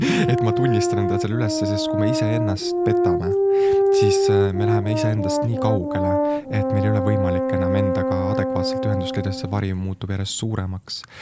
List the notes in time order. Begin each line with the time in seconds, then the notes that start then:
0.00 F4
1.29 D#4
2.60 F4
3.21 G4
4.53 F4
4.82 D#4
5.16 D4
5.50 C4
5.79 D4
6.43 C4